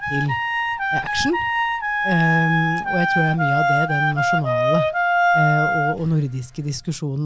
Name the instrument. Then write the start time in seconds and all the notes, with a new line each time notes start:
clarinet
0.00 G#5
0.27 A#5
0.78 G5
1.04 G#5
1.32 A#5
1.81 G#5
2.84 G5
3.37 F5
3.87 G5
4.15 F5
4.43 D#5
4.93 F5